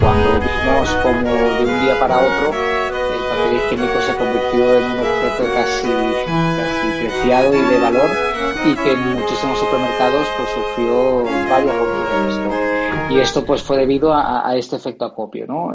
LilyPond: <<
  \new Staff \with { instrumentName = "violin" } { \time 4/4 \tempo 4 = 144 gis'4 dis''2 cis''8 dis''8 | f''4 fis''4 e''4 dis''4~ | dis''8 e''8 fis''4 dis''2 | e''4 fis''4 dis''4 gis''4~ |
gis''4 fis''8 gis''8 a''4 gis''4 | fis''4 e''8 dis''2~ dis''8~ | dis''2. f''8 dis''8 | cis''2 c''4 ais'4 | }
  \new Staff \with { instrumentName = "oboe" } { \time 4/4 dis'4 gis'4 fis'8 gis'8 ais'4 | b'4 ais'4 cis''4 b'4~ | b'4 cis''4 b'2~ | b'4 cis''4 b'2~ |
b'2 cis''8 dis''8 e''4~ | e''8 dis''8 cis''4 c''2~ | c''2. gis'4 | ais'2 gis'4. g'8 | }
  \new Staff \with { instrumentName = "saxophone" } { \time 4/4 b4. cis'8 dis'8 e'8 fis'4 | gis'4 cis'4 fis'2 | gis'4 fis'2. | gis'4 fis'2 e'4~ |
e'4 fis'4 e'8 fis'8 gis'4 | cis'8 dis'8 e'8 fis'8 gis'2~ | gis'2. f'4~ | f'4 dis'2. | }
  \new Staff \with { instrumentName = "double bass" } { \time 4/4 gis4. ais8 b4 ais4 | gis4 fis4 ais4 b4 | ais8 gis8 ais4 b2 | ais8 gis8 ais4 b4 e4 |
e'4 dis'4 cis'4. b8 | ais8 c'8 cis'4 gis2~ | gis2. cis'8 c'8 | ais8 gis8 g4 gis4 dis4 | }
>>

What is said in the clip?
cuando vimos como de un día para otro el papel higiénico se convirtió en un objeto casi, preciado y de valor y que en muchísimos supermercados pues sufrió varias rupturas de stock. Y esto pues fue debido a, este efecto acopio, ¿no?